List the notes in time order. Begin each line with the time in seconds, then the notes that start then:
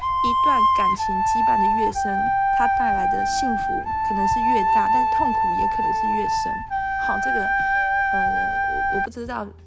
0.00 C6
0.97 A5
1.94 G5
3.83 A5
6.69 G5